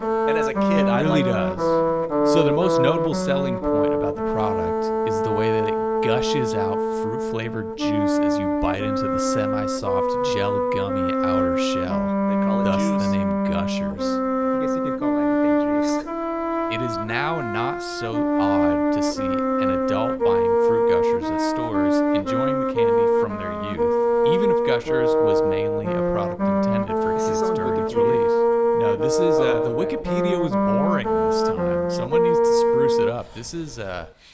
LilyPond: \new Staff \with { instrumentName = "bassoon" } { \time 4/4 \tempo 4 = 58 a8 g8 fis8 e8 d8 e8 fis8 d8 | a2.~ a8 d'8~ | d'8 c'4 b4 c'4 g8~ | g4. c'4 d'4 e'8~ |
e'8 f'4 d'4 c'4 ais8~ | ais8 dis'8 d'8 c'8 ais8 gis8 ais4 | dis4 f8 g8 a4 ais4 | dis4 f8 g8 a8 f8 ais4 | }